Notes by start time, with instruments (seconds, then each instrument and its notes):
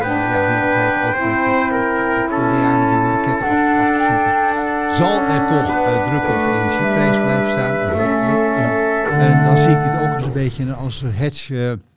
0.00 double bass B3, saxophone D4, trumpet B4, flute G5
1.13 double bass C4, saxophone E4, trumpet C5
1.71 trumpet A#4
2.27 double bass C#4, trumpet A4, flute A5
3.41 saxophone D4, double bass D4, flute F#5
3.98 flute G5
4.55 flute F#5
5.10 double bass C#4
5.68 double bass B3, trumpet B4
6.26 double bass A3
6.77 double bass G3, flute E5
7.93 double bass A3, saxophone C#4, trumpet A4
9.08 double bass D3, saxophone A3, flute F#5